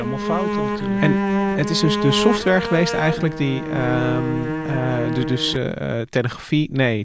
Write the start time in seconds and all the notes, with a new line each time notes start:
0.00 G#3
0.79 G3
1.61 G#3
2.40 A#3
3.16 D#3